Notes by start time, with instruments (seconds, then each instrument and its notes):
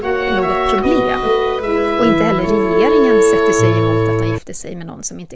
0.00 tuba A#3, saxophone F#4, viola C#5, oboe F#5
0.41 oboe E5
0.81 tuba B3, viola B4, oboe D#5
1.23 tuba A3
1.60 tuba G#3, saxophone E4, oboe E5
2.01 tuba E3
2.42 tuba A3, viola A4, oboe C#5
3.57 tuba A2